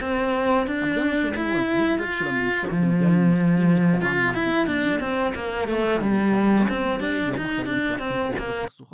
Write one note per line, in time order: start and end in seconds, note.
0.00 0.66 C4
0.66 1.33 D4
1.36 1.98 E4
1.98 2.65 F4
2.71 4.01 F3
4.01 4.34 F4
4.34 4.66 E4
4.66 5.00 D4
5.00 5.33 C4
5.34 5.68 A#3
5.68 6.01 A3
6.01 6.67 G3
6.68 7.00 C4
7.00 7.33 D4
7.37 7.65 D#4
7.65 7.98 D4
7.98 8.32 C4
8.38 8.68 A#3